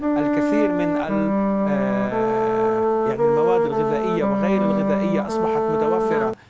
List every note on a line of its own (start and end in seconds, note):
0.00 1.05 D4
1.07 2.09 G3
2.09 3.14 A3
3.17 3.69 A#3
3.69 4.20 A3
4.20 5.25 G3
5.26 6.32 A3